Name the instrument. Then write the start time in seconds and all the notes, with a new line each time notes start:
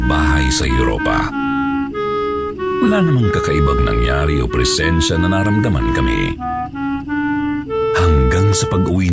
clarinet
0.00 D#4
0.66 E4
0.95 D#4
1.28 C#4
1.90 G#4
2.55 F#4
3.19 G#4
4.47 F#4
4.78 E4
5.10 D#4
5.76 E4
6.36 B3
6.71 C#4
7.05 D4
7.66 A4